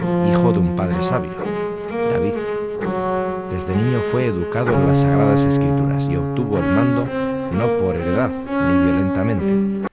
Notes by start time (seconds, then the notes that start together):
0.00 F3
0.93 F#3
1.44 G#3
1.90 A#3
2.35 G#3
2.84 F#3
3.74 G#3
4.70 C#3
6.58 C#4
7.06 C4
7.53 A#3
7.98 C4
8.45 C#4
9.37 G3